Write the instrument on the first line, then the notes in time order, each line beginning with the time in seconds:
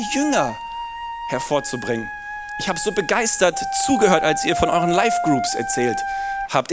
flute
0.00 G#5
0.48 A#5
1.49 G#5
3.50 G5
4.48 F5
5.47 G5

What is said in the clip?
Jünger hervorzubringen. Ich habe so begeistert zugehört, als ihr von euren Live-Groups erzählt habt.